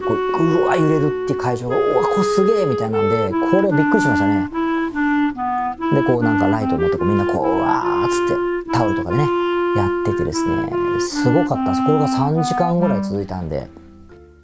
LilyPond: \new Staff \with { instrumentName = "clarinet" } { \time 4/4 \tempo 4 = 146 fis'1 | gis'2. a'4 | e'4 d'2 e'4 | d'4 b4 e'4 d'4 |
c'8 g'8 f'4 e'4 f'4~ | f'4 e'4 f'2~ | f'4 e'4 f'4 d'4 | c'2 b4 g4 | }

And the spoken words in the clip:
こう、うわ揺れるっていう会場が、うわ、こすげえみたいなんで、これびっくりしましたね。で、こうなんかライトを持ってこうみんなこうう、わーっつってタオルとかでね、やっててですね、すごかったです。これが3時間ぐらい続いたんで、